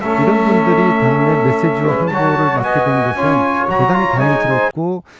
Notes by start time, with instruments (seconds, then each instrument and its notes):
0.00 double bass A3, trombone C#4, saxophone A4, trumpet E5
1.86 double bass G#3, saxophone B4
2.06 double bass F#3, saxophone C#5, trumpet A5
2.14 trombone F#4
2.61 double bass B3, saxophone D#5, trumpet G#5
3.13 double bass C#4, trombone F4, saxophone C#5
3.67 double bass F#3, trombone F#4, trumpet A#5
3.92 trombone F4
4.19 double bass G#3, trombone D#4, trumpet G#5
4.47 saxophone C5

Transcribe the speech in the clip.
이런 분들이 당내 메시지와 홍보를 맡게 된 것은 대단히 다행스럽고